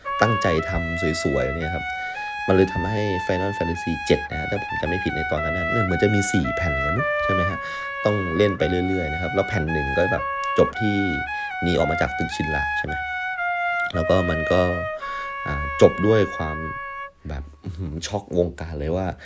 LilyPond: \new Staff \with { instrumentName = "trumpet" } { \time 4/4 \tempo 4 = 112 cis''4 e''2 fis''4 | gis''4 a''2 gis''4 | fis''8 gis''16 a''16 gis''8 fis''8 e''4 fis''4 | e''4 d''4 cis''2 |
fis''2 gis''4 cis''4 | fis''4 gis''8 fis''8 f''8 fis''8 gis''4 | fis''4 f''4 dis''2 | cis''1 | }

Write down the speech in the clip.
ตั้งใจทำสวยๆเนี่ยครับ มันเลยทำให้ Final Fantasy 7นะฮะถ้าผมจะไม่ผิดในตอนนั้นนะเหมือนจะมี 4 แผ่นเลยมั้งใช่ไหมฮะ ต้องเล่นไปเรื่อยๆนะครับ แล้วแผ่นหนึ่งก็แบบจบที่หนีออกมาจากตึกชินลาใช่ไหมแล้วก็มันก็จบด้วยความแบบช็อกวงการเลยว่า